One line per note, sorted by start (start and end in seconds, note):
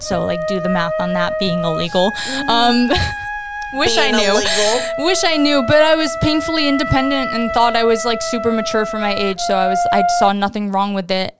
0.00 1.85 D#5
1.85 4.65 G#5
4.65 9.34 E5
9.35 10.29 F5